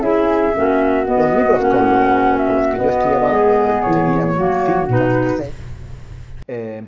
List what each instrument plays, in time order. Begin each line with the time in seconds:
0.00 tuba C#4, clarinet E4, flute G#4 E5
0.54 tuba A#3, clarinet C#4, flute F#4
1.05 clarinet B3, tuba B3, flute D#5
1.58 tuba A#3, clarinet C#4, flute F#5
2.37 flute E5
2.76 clarinet B3, tuba B3, flute D#5
3.29 tuba G#3, flute G#4
3.82 tuba E3, flute C#5
4.35 tuba F#3, clarinet A#3, flute F#4
4.88 tuba B2, clarinet D#4, flute B4